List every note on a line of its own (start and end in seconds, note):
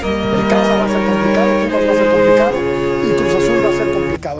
0.00 1.69 G3
0.00 0.81 A#3
0.00 1.67 A#4
0.00 0.86 D#5
0.81 2.47 D#4
0.81 1.69 C#5
1.69 2.49 G#3
1.69 4.16 G#4
1.69 2.51 C5
2.49 4.15 C#3
2.49 4.16 F4
2.49 4.16 C#5